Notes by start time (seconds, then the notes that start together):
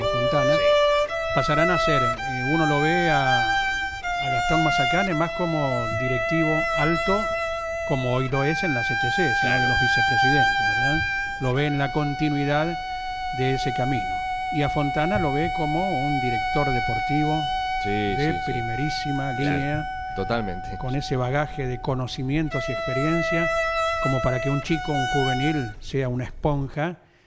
0.00 D5
1.09 E5
2.17 G5
4.02 F5
5.10 E5
8.31 G5
11.55 F#5
22.50 E5
24.67 F#5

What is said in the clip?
a Fontana, Sí. pasarán a ser, eh, uno lo ve a, a Gastón Mazacane más como directivo alto, como hoy lo es en la CTC, es uno de los vicepresidentes, ¿verdad? Lo ve en la continuidad de ese camino. Y a Fontana lo ve como un director deportivo Sí, de sí, sí. primerísima Claro. Totalmente. con ese bagaje de conocimientos y experiencia, como para que un chico, un juvenil, sea una esponja